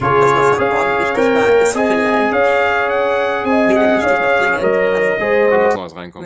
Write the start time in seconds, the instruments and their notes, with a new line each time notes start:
0.00 tuba C#3, trombone F4, horn G#4, trumpet C#5
0.57 tuba C#4, trombone G#4, horn C#5, trumpet F5
1.15 tuba C4, trombone A#4, trumpet G5
1.45 tuba A#3
1.73 tuba C4, trombone G#4, horn D#5, trumpet G#5
2.31 tuba C#4, horn C#5, trumpet F5
2.89 trumpet F#5
3.44 tuba C4, horn D#5, trumpet G#5
3.75 trumpet F#5
4.01 tuba C#4, horn C#5, trumpet F5
4.59 tuba F#3, trombone A#4, trumpet D#5
5.19 tuba G#3, trombone G#4, horn C5
5.50 trombone F#4